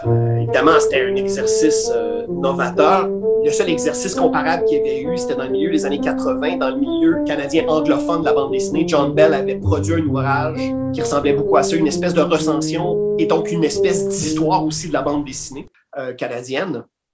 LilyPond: \new Staff \with { instrumentName = "tuba" } { \time 4/4 \tempo 4 = 131 ais,4 ais8 a8 g4 a4 | ais4 f4 g4 a4 | b4 c'4 a4 b4 | g4 c'2 e'8 d'8 |
cis'8 b8 d'4 a8 g8 f8 d8 | g4 g,4 c4 c'4 | ais8 gis8 g4 f4 dis4 | gis2 g4 dis4 | }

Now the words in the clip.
évidemment, c'était un exercice novateur. Le seul exercice comparable qu'il y avait eu, c'était dans le milieu des années 80, dans le milieu canadien anglophone de la bande dessinée. John Bell avait produit un ouvrage qui ressemblait beaucoup à ça, une espèce de recension et donc une espèce d'histoire aussi de la bande dessinée euh, canadienne.